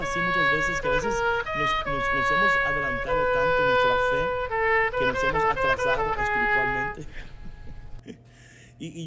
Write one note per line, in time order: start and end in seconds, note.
0.00 0.82 C#5
0.83 1.01 B4
1.01 1.43 A#4
1.45 1.85 D#5
1.85 3.07 C#5
3.07 4.49 B4
4.49 4.91 A4
4.92 5.13 B4
5.13 5.33 C5
5.33 5.53 A4
5.55 5.76 C5
5.77 5.97 B4
5.97 6.16 A4
6.16 6.98 G#4